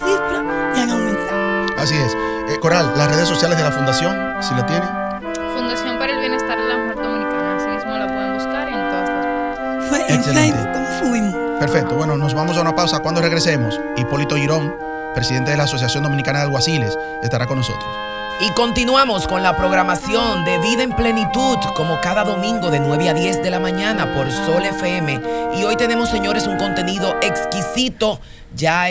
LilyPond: <<
  \new Staff \with { instrumentName = "flute" } { \time 4/4 \tempo 4 = 69 a'4 d''4 c''4 d''4 | e''4 d''4 e''4 c''4 | d''4 e''4 f''4 e''4 | f''2 g''4~ g''16 gis''8.~ |
gis''4 g''2. | gis''2 g''4 gis''4 | g''4 f''2 g''4~ | g''4 f''2 dis''4 | }
  \new Staff \with { instrumentName = "oboe" } { \time 4/4 f'8 g'8 a'2 g'4~ | g'2 b'4 a'4 | g'1 | gis'4 ais'2.~ |
ais'1 | c''2 ais'4 c''4 | cis''8 c''4. ais'2~ | ais'4. f'8 ais'8 gis'8 g'4 | }
  \new Staff \with { instrumentName = "clarinet" } { \time 4/4 d'4. f'8 e'4 d'4 | c'4 b4 e'2 | d'4 c'4 d'4 c'4~ | c'4 d'4 dis'4 f'8 dis'8 |
f'4 dis'2.~ | dis'1~ | dis'2 d'4 dis'4~ | dis'2 d'4 ais4 | }
  \new Staff \with { instrumentName = "bassoon" } { \time 4/4 d8 e8 f8 g8 a4 b4 | c'4 g4 gis4 a4 | b4 c'4 b4 c'4 | f4 ais4 dis'4 d'4~ |
d'4 dis'2 dis4 | gis2 dis'8 d'8 c'8 ais8 | gis8 g8 gis8 f8 ais4 dis8 f8 | g8 gis8 ais4 ais,4 dis4 | }
>>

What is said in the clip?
cifras que han aumentado. Así es. Eh, Coral, las redes sociales de la fundación, si la tienen. Fundación para el Bienestar de la Mujer Dominicana. Asimismo la pueden buscar en todas las partes. Fue en Excelente. Facebook como fuimos. Perfecto. Ajá. Bueno, nos vamos a una pausa. Cuando regresemos, Hipólito Girón, presidente de la Asociación Dominicana de Alguaciles, estará con nosotros. Y continuamos con la programación de Vida en Plenitud, como cada domingo de 9 a 10 de la mañana por Sol FM. Y hoy tenemos, señores, un contenido exquisito. Ya